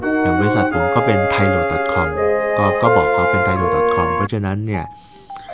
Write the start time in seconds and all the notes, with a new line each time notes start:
0.00 D#4 F#4 A#4 F#5
0.36 C5
0.71 C#4 G#4 C#5 F5
2.13 G#3 C5 D#5
2.83 A3 F4 F5
3.55 A#3 A#4 C#5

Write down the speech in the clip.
อย่างบริษัทผมก็เป็น t h a i l o c o m ก็ก็บอกเขาเป็น t h a i l o c o m เพราะฉะนั้นเนี่ย